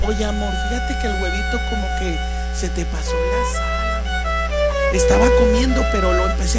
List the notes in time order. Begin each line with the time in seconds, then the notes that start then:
0.02 F#5
3.06 B4
3.53 E5
4.05 F#5
4.24 E5
4.50 D5
4.71 C#5
4.94 B4
5.68 E5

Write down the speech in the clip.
oye amor, fíjate que el huevito como que se te pasó la sal. Estaba comiendo, pero lo empecé